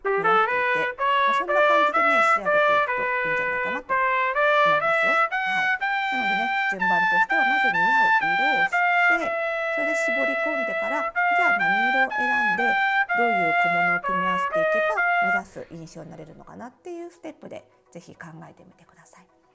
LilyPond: \new Staff \with { instrumentName = "trumpet" } { \time 4/4 \tempo 4 = 124 g'8 a'8 b'4 cis''4 d''4 | e''4 d''4 b'2 | c''4 d''4 e''4 fis''4 | g''2 a''4 g''4 |
a''4 g''4 f''4 e''4~ | e''2. f''4 | g''4 gis''4 g''4 f''4~ | f''4 cis''4 dis''4 f''4 | }